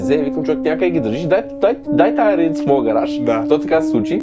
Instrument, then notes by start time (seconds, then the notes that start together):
tuba
0.00 C4
0.92 C#4
1.85 D4
3.74 D#4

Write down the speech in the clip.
взе и викам, човек някъде ги държиш, дай, дай, дай тази редица в моя гараж. Да. То така се случи,